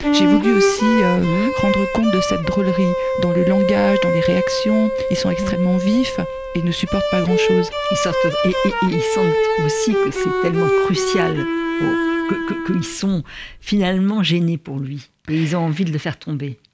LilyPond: \new Staff \with { instrumentName = "violin" } { \time 4/4 \tempo 4 = 148 d'4 g'4 b'4 c''4~ | c''4 d''4 c''2~ | c''1~ | c''1~ |
c''4 d''4 a'4 d''4 | c''8 d''8 c''8 ais'8 a'2~ | a'8 g'8 fis'4 g'4 fis'4 | e'1 | }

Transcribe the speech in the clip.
J'ai voulu aussi euh, Mhm. rendre compte de cette drôlerie dans le langage, dans les réactions. Ils sont extrêmement vifs et ne supportent pas grand-chose. Ils sortent et, ils sentent aussi que c'est tellement crucial pour que- qu'ils sont finalement gênés pour lui et ils ont envie de le faire tomber.